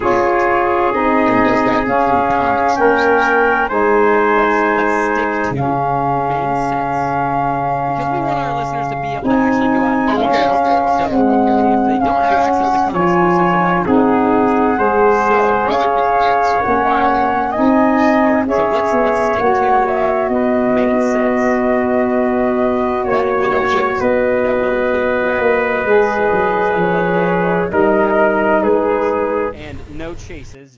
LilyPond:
<<
  \new Staff \with { instrumentName = "flute" } { \time 4/4 \tempo 4 = 65 cis''4 dis''4 f''4 g''4 | gis''2 f''2~ | f''2 gis''4 f''4 | fis''4 f''8 fis''8 gis''4 fis''4~ |
fis''4 f''4 fis''4 gis''4 | e''4 fis''8 e''8 dis''2~ | dis''4 cis''4 dis''2~ | dis''4 cis''4 dis''4 b'4 | }
  \new Staff \with { instrumentName = "trumpet" } { \time 4/4 gis'2. ais'4 | c''2 gis'2~ | gis'1~ | gis'2 cis''4 gis'4 |
c''4 cis''2 dis''4 | cis''2 b'2~ | b'4 cis''4 b'2~ | b'2 ais'4 gis'4 | }
  \new Staff \with { instrumentName = "saxophone" } { \time 4/4 f'4 dis'4 cis'2 | dis'2 cis'2~ | cis'2 dis'4 cis'4 | gis4 cis'4 f'4 dis'4 |
gis'2 cis'4 dis'4 | gis'4 fis'2.~ | fis'1 | gis'2 dis'2 | }
  \new Staff \with { instrumentName = "tuba" } { \time 4/4 cis'4 c'4 cis'4 ais4 | gis2 cis2~ | cis2 c'4 cis'4 | c'4 cis'4 f4 c'4 |
gis4 cis'4 ais4 c'4 | cis'8 b8 ais4 b2~ | b4 ais4 b4. ais8 | gis8 fis8 f4 g4 gis4 | }
>>